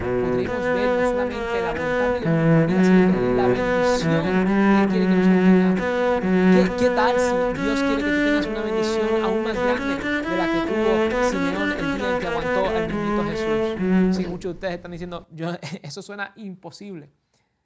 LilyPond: \new Staff \with { instrumentName = "cello" } { \time 4/4 \tempo 4 = 135 b,4 b2 ais4 | b4 e4 fis4 b,4 | b4 e8 fis8 g4 fis4~ | fis4 b4 fis4 b4~ |
b4 cis'4 d'4 a4~ | a4. b8 cis'8 d'8 e'4 | a4 b8 cis'8 d'8 cis'8 b8 ais8 | b8 a8 gis4 a4 fis4 | }